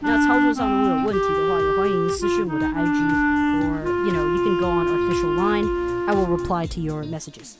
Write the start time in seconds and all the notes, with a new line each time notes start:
0.01 D4
0.54 C4
1.10 G4
2.19 F4
2.45 D#4
2.73 D4
3.81 F4